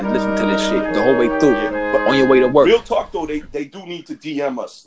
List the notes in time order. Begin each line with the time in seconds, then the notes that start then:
0.00 G3 D#4 A#4 D#5
0.83 D#3 G#4 C#5
1.29 G4
1.69 G#3 G#4 C5